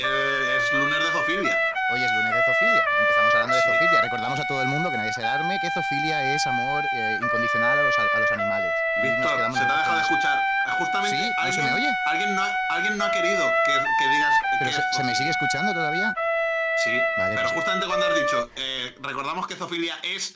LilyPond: \new Staff \with { instrumentName = "trumpet" } { \time 4/4 \tempo 4 = 104 d''2~ d''8 e''8 fis''4 | e''4 d''4 e''4 fis''4~ | fis''4 g''2.~ | g''8 d''2 e''4.~ |
e''8 g''2 fis''4.~ | fis''2~ fis''8 e''4. | a''4 g''8 fis''2~ fis''8 | e''2. d''4 | }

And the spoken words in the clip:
es, es lunes de zoofilia. Hoy es lunes de zoofilia. Empezamos hablando de Sí. zoofilia. Recordamos a todo el mundo que nadie se alarme que zoofilia es amor eh, incondicional a los, a los animales. Y nos quedamos se te ha dejado de escuchar. Justamente Sí, ¿no alguien, se me oye? Alguien, no ha, alguien no ha querido que, que digas. Pero se, me sigue escuchando todavía? Sí, Vale, pero pues- justamente cuando has dicho, eh, recordamos que zoofilia es.